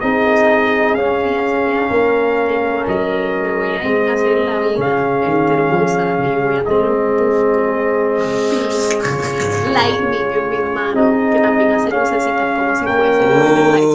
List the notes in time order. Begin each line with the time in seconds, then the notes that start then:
0.00 C4 D#4 G#4 D#5
0.94 C#4 F5
1.90 A#3 A#4
2.87 F#3 D#5
3.81 G#3 C4 G#4
4.73 C#3 C#4
4.80 F5
5.24 D#3
5.70 F3
6.18 C#3
6.64 G#3 C4 D#5
9.02 C#3 F4 C#5
9.99 C#4
10.93 C4 D#4 D#5
11.88 C#4 F5
12.84 A#3 A#4 G5